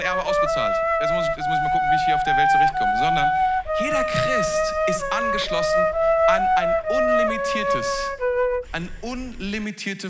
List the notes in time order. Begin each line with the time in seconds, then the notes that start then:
0.00 C#5
0.26 D5
0.45 E5
1.37 F#5
2.25 G5
2.72 F#5
3.65 D#5
4.99 C#5
5.46 D#5
5.92 E5
6.37 F#5
6.59 E5
6.83 D#5
7.27 C#5
8.19 B4